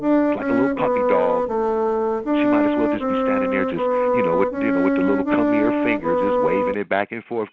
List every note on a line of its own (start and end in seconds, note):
0.00 0.38 D4
0.38 0.75 C#4
0.75 1.47 B3
1.47 2.22 A3
2.24 2.99 D4
2.99 3.74 C4
3.76 4.51 B3
4.51 5.24 C#4
5.24 5.99 D4
6.02 6.74 B3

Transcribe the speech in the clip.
Like a little puppy dog She might as well just be standing there, just you know, with you know, with the little come here finger, just waving it back and forth.